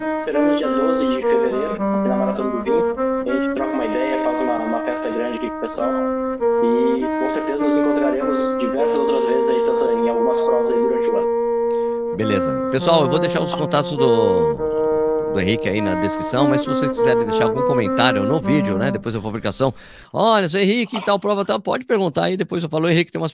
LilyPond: \new Staff \with { instrumentName = "bassoon" } { \time 4/4 \tempo 4 = 101 dis'8 d'8 c'4 ais8 gis8 g4 | gis8 ais8 c'8 cis'8 dis'2~ | dis'4.~ dis'16 c'4 ais4 dis'16~ | dis'8. d'4 c'4 ais4~ ais16~ |
ais1~ | ais8 c'4 f2 ais8~ | ais8 dis2 dis'4 d'8 | c'8 ais8 a8 b8 c'4 g4 | }